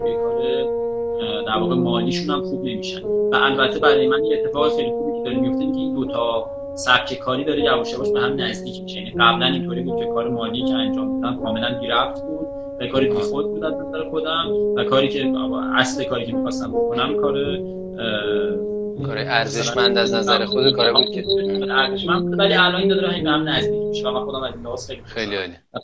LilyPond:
\new Staff \with { instrumentName = "tuba" } { \time 4/4 \tempo 4 = 79 ais2 f4 fis4 | gis4 a4 ais4 c'4 | cis'2 ais8 gis8 fis4 | f4 ais4 c'4 cis'4~ |
cis'4 gis4 cis'4 gis4 | c'4 cis'8 c'8 ais8 gis8 fis4 | gis4 cis4 g4 gis4 | g4 f4 g8 dis8 gis4 | }